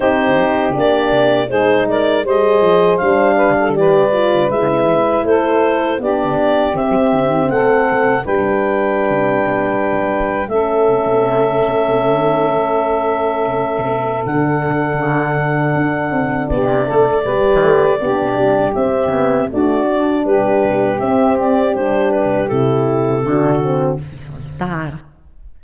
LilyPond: <<
  \new Staff \with { instrumentName = "clarinet" } { \time 4/4 \tempo 4 = 80 c''4 d''4 c''8 d''8 dis''4 | f''4 d''4 e''4 c''4 | d''4 e''4 fis''4 g''4~ | g''2 e''2~ |
e''2. fis''4~ | fis''2 d''2~ | d''4 e''4 d''4 b'4 | e''8 d''8 c''8 b'8 a'2 | }
  \new Staff \with { instrumentName = "saxophone" } { \time 4/4 g'2 gis'8 ais'8 c''4~ | c''8 b'16 a'16 b'2 a'4 | g'2 a'4 b'4~ | b'2 a'2~ |
a'1~ | a'2 g'8 a'8 b'4 | g'2 fis'4 g'4~ | g'2. fis'4 | }
  \new Staff \with { instrumentName = "horn" } { \time 4/4 dis'4 d'4 dis'4 gis'4 | d'4 g'8 f'8 e'2 | d'4 c'2 d'4~ | d'2 cis'2~ |
cis'2. d'4~ | d'2. g'4 | d'4 c'8 b8 a8 d'4. | c'4 d'4 e'4 d'8 c'8 | }
  \new Staff \with { instrumentName = "tuba" } { \time 4/4 c'4 ais4 gis4 g8 f8 | g2 gis4 a4 | b4 c'4 a4 g4~ | g2 a2~ |
a2. d4~ | d4 d'8 c'8 b8 a8 g8 a8 | b8 g8 c'4 d'4 g4 | c'4 g4 c4 d4 | }
>>